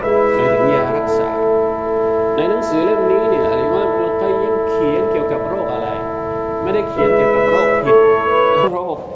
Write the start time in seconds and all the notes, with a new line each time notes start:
0.00 G#3 E4 B4 E5
0.86 A3 A4 C#5
6.96 G#3 B4 E5
7.83 A3 A4 C#5
8.27 B4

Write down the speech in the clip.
หมายถึงยารักษาในหนังสือเล่มนี้เนี่ยอัลิมามอิบนุลกัยยิมเขียนเกี่ยวกับโรคอะไรไม่ได้เขียนเกี่ยวกับโรคหิดโรค